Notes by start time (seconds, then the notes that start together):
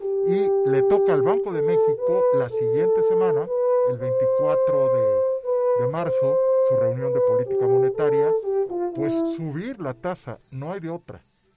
0.00 G4
1.51 A4
1.97 B4
2.50 A4
3.46 B4
3.99 C5
5.43 B4
5.97 C5
6.96 B4
7.45 G4
7.94 A4
8.43 G4
8.69 F4
8.92 E4